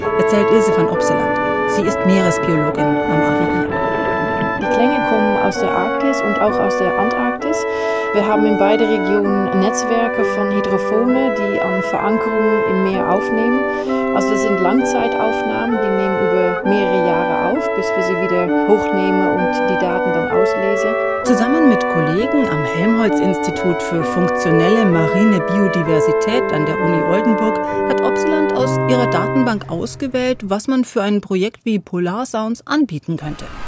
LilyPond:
<<
  \new Staff \with { instrumentName = "trumpet" } { \time 4/4 \tempo 4 = 65 cis''4 d''4 e''4 fis''4 | a''4 g''4 fis''8 e''8 d''4 | e''4 fis''4 d''2 | e''4 c''4 d''4 e''4 |
g''4 fis''4 g''4 e''4 | fis''4 g''8 fis''8 e''4 d''4 | e''4 fis''4 d''4 e''8 d''8 | c''2 b'4 c''4 | }
  \new Staff \with { instrumentName = "horn" } { \time 4/4 a'4. gis'8 a'2~ | a'4 b'4 cis''4 b'4 | a'2 b'2~ | b'4 a'4 g'2~ |
g'4 c''4 b'4 a'4~ | a'4 b'4 cis''4 b'4 | a'2 b'2 | a'2 g'2 | }
  \new Staff \with { instrumentName = "trombone" } { \time 4/4 e'4 d'4 e'4 d'4 | e'4 d'4 cis'4 fis'4 | e'4 d'8 e'8 fis'4 g'4 | e'2 d'4 c'4 |
d'4 a'4 d'4 e'4 | d'2 a'8 g'8 fis'4 | e'4 d'8 e'8 fis'4 e'4~ | e'4 d'2 dis'4 | }
  \new Staff \with { instrumentName = "tuba" } { \time 4/4 a4 b4 cis'4 d'4 | cis'4 b4 ais4 b4 | cis'4 d'4 b4 g4 | gis4 a4 b4 c'4 |
b4 a4 b4 cis'4 | d'4 b4 a4 b4 | cis'4 d'8 cis'8 b8 a8 gis4 | a8 g8 fis4 g4 c4 | }
>>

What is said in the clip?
erzählt Ilse van Opseland. Sie ist Meeresbiologin am AWI. Die Klänge kommen aus der Arktis und auch aus der Antarktis. Wir haben in beide Regionen Netzwerke von Hydrophone, die an Verankerungen im Meer aufnehmen. Also das sind Langzeitaufnahmen, die nehmen über mehrere Jahre auf, bis wir sie wieder hochnehmen und die Daten dann auslesen. Zusammen mit Kollegen am Helmholtz-Institut für funktionelle marine Biodiversität an der Uni Oldenburg hat Opseland aus ihrer Datenbank ausgewählt, was man für ein Projekt wie Polar Sounds anbieten könnte.